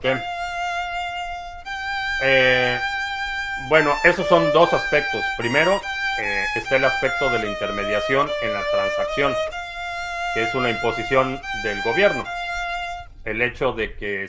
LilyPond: \new Staff \with { instrumentName = "violin" } { \time 4/4 \tempo 4 = 147 f''1 | g''1~ | g''4~ g''16 a''4 d''4 g''8.~ | g''4~ g''16 ais''4 g''4 gis''8.~ |
gis''16 g''4 f''4 dis''4.~ dis''16~ | dis''16 d''2 dis''4 f''8.~ | f''1 | g''2 f''2 | }